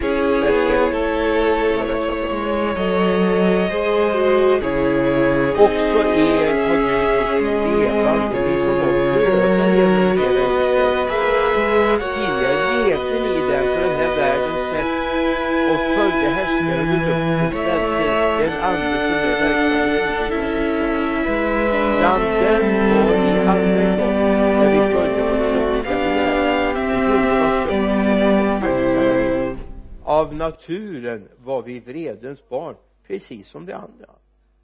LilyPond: <<
  \new Staff \with { instrumentName = "violin" } { \time 4/4 \tempo 4 = 65 cis''2. dis''4~ | dis''4 cis''4 dis''4 e''4 | dis''4 cis''2 dis''4 | e''4 fis''4 dis''2 |
gis''2. e''4 | fis''2 e''2~ | e''4 d''2. | f''4 e''4 d''4 c''4 | }
  \new Staff \with { instrumentName = "violin" } { \time 4/4 gis'4 a'4 cis''2 | c''4 gis'2.~ | gis'2 ais'4 b'4~ | b'4 cis''4 b'2~ |
b'2. cis''4 | a'2. b'4 | a'2 g'4. fis'8 | g'1 | }
  \new Staff \with { instrumentName = "viola" } { \time 4/4 e'2. a'4 | gis'8 fis'8 e'4 dis'4 cis'4~ | cis'8 c'8 f'4 fis'2 | gis'4 fis'2. |
e'1 | d'2 e'4. d'8 | c'2 b4 c'4 | d'4 c'4 b4 e'4 | }
  \new Staff \with { instrumentName = "cello" } { \time 4/4 cis'8 b8 a4. gis8 fis4 | gis4 cis4 c'4 cis'4 | gis4 cis4 fis4 b4 | ais8 gis8 ais4 b2 |
e'2 e4 a4 | d'2 cis'4 gis4 | a8 g8 fis4 g4 a4 | b4 c'4 g4 c4 | }
>>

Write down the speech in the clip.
vers 1 och några verser framöver också er har Gud gjort levande. Ni som var döda genom era överträdelser och synder. Tidigare levde ni i den på den här världens sätt och följde härskare över luftens välde den ande som nu är verksam i olydnadens barn. Bland dem var vi alla en gång när vi följde vårt kötsliga begär och gjorde vad köttet och tankarna ville. Av naturen var vi vredens barn precis som de andra